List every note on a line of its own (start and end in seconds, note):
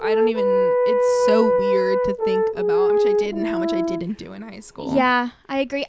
0.00 0.34 A4
0.34 2.19 B4
2.19 2.55 A4
2.55 3.29 G#4
3.31 4.05 E4